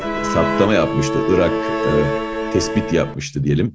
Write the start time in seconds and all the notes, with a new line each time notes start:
0.00 G#3 E4 B4 E5
0.67 A3 A4 C#5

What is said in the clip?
saptama yapmıştı. Irak e, tespit yapmıştı diyelim.